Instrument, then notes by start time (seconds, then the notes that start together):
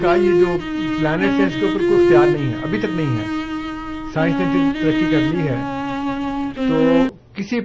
viola
0.00 F4
0.59 D#4
1.18 C#4
1.49 D#4
1.78 F4
2.36 D#4
4.16 C#4
4.74 D#4
5.33 C#4
6.56 C4